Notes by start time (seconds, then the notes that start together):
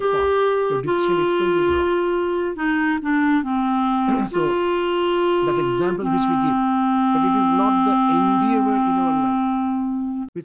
0.00 G4
0.84 F4
2.56 D#4
3.02 D4
3.43 C4
4.31 F4
6.00 C4